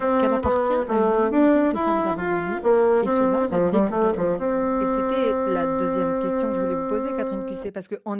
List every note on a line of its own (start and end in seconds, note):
0.00 0.42 C4
0.42 0.85 B3
0.87 1.30 A3
1.30 1.74 D4
1.74 2.17 E4
2.17 2.61 F4
2.63 3.04 A#3
3.04 3.48 C4
3.50 3.71 F3
3.71 3.90 G3
3.90 4.12 A3
4.17 4.37 F3
4.37 7.66 C4